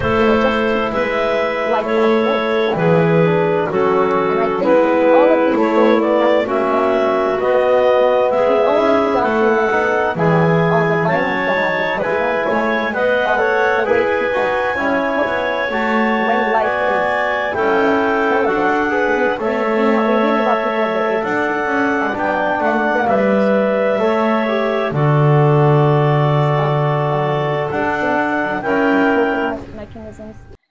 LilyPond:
<<
  \new Staff \with { instrumentName = "clarinet" } { \time 4/4 \tempo 4 = 65 c''4 e''4 cis''4 b'4 | a'4 b'4 cis''8 d''8 e''4 | dis''4 e''4 fis''4 gis''4 | a''4 gis''4 fis''4 gis''4~ |
gis''4 a''4 gis''4 g''4 | fis''4 e''2 fis''4 | g''8 fis''8 e''2 d''4~ | d''2 fis''4 g''4 | }
  \new Staff \with { instrumentName = "clarinet" } { \time 4/4 a'4 b'4 a'4 gis'4 | fis'4 e'2 fis'4~ | fis'4 gis'4 a'4 gis'4 | cis''4 b'8 cis''8 dis''8 cis''8 b'4 |
cis''2 d''4 a'4~ | a'8 b'8 cis''2 d''4~ | d''2 cis''4 a'4~ | a'2. ais'4 | }
  \new Staff \with { instrumentName = "trombone" } { \time 4/4 e'2.~ e'8 d'8 | cis'4 b4 a8 b8 cis'4 | b4. e'4 dis'8 e'4 | cis'8 dis'8 e'4 b'8 a'8 gis'8 fis'8 |
e'4 fis'2 e'4 | fis'8 gis'8 a'2. | d'4 b'4 a'8 g'8 fis'4~ | fis'2 d'4 e'4 | }
  \new Staff \with { instrumentName = "double bass" } { \time 4/4 a4 gis4 a4 e4 | fis4 gis4 a4 ais4 | b4 gis8 cis'8 a8 b8 e4 | fis4 gis8 a8 b4 e'8 dis'8 |
cis'8 b8 a4 b4 cis'4 | d'4 a2 d'8 cis'8 | b8 a8 g4 a4 d4~ | d2 d'4 cis'4 | }
>>